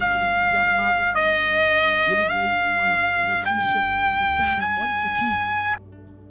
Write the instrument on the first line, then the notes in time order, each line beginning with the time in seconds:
trumpet
0.00 F5
1.14 D#5
2.28 F5
3.45 G5
4.60 G#5